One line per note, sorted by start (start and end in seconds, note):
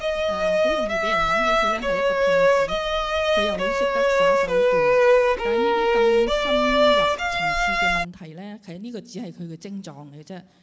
0.00 0.88 D#5
0.88 1.78 E5
1.82 2.67 C#5
2.67 3.57 D#5
3.58 4.47 C#5
4.47 5.36 B4
5.38 6.27 A#4
6.27 7.16 D5
7.18 8.05 F5